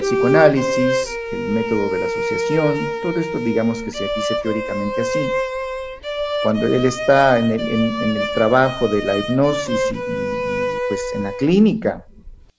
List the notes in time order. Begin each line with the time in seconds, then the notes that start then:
0.00 G4
0.55 C5
1.05 A#4
3.93 D5
4.43 C5
6.03 D5
6.54 D#5
7.57 D5
8.62 D#5
9.43 D5
9.67 C5
9.93 B4